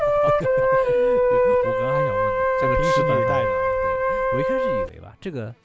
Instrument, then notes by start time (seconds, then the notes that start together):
flute
0.00 D5
0.43 C5
0.83 B4
1.63 C5